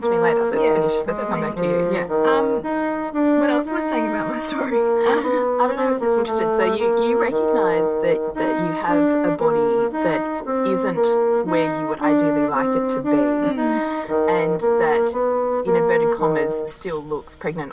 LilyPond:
\new Staff \with { instrumentName = "bassoon" } { \time 4/4 \tempo 4 = 115 ais4 dis4 gis4 f4 | dis4 dis'4 d'4 dis'4~ | dis'4 ais4 b4 c'8 ais8 | a4 ais4 dis2 |
dis'4 d'4 ais4 dis'4 | c'4 ais4 dis'4 d'4 | c'4 d'4 dis'4 dis4 | ais4 b4 ais4 dis4 | }